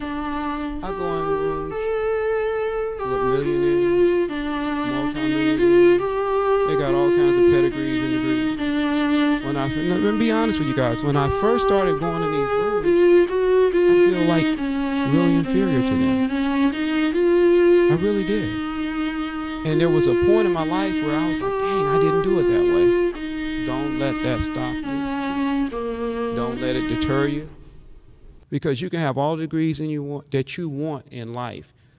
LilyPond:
\new Staff \with { instrumentName = "viola" } { \time 4/4 \tempo 4 = 70 d'4 g'4 a'4. g'8 | f'4 d'4 dis'8 f'8 g'4 | f'4 dis'4 d'4 dis'4~ | dis'4 g'4 gis'4 f'8 fis'8 |
f'8 dis'8 cis'4 c'4 cis'8 dis'8 | f'4 dis'2 f'4 | dis'4 g'4 f'4 dis'4~ | dis'4 cis'4 ais4 dis'4 | }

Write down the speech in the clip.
I go in rooms with millionaires, multimillionaires. They got all kinds of pedigrees and degrees. When I, let me be honest with you guys, when I first started going in these rooms, I'd feel like really inferior to them. I really did. And there was a point in my life where I was like, dang, I didn't do it that way. Don't let that stop you. Don't let it deter you. Because you can have all the degrees in you want, that you want in life.